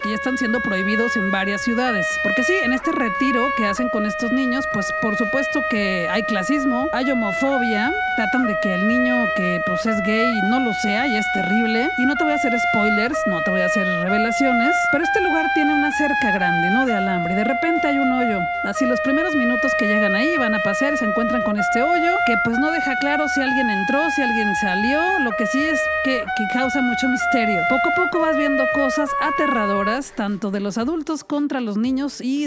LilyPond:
\new Staff \with { instrumentName = "trumpet" } { \time 4/4 \tempo 4 = 64 cis''2 dis''4 cis''4 | dis''2.~ dis''8 e''8 | fis''4 dis''4. e''8 fis''4~ | fis''4 f''4 dis''4 f''4 |
g''4 gis''8 g''8 f''2 | dis''2. f''4 | fis''4 gis''2 dis''4 | fis''4 f''4 dis''4 cis''4 | }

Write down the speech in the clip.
que ya están siendo prohibidos en varias ciudades. Porque sí, en este retiro que hacen con estos niños, pues por supuesto que hay clasismo, hay homofobia, tratan de que el niño que pues es gay no lo sea y es terrible. Y no te voy a hacer spoilers, no te voy a hacer revelaciones, pero este lugar tiene una cerca grande, ¿no? De alambre y de repente hay un hoyo. Así los primeros minutos que llegan ahí van a pasear y se encuentran con este hoyo que pues no deja claro si alguien entró, si alguien salió, lo que sí es que, que causa mucho misterio. Poco a poco vas viendo cosas aterradoras, tanto de los adultos contra los niños y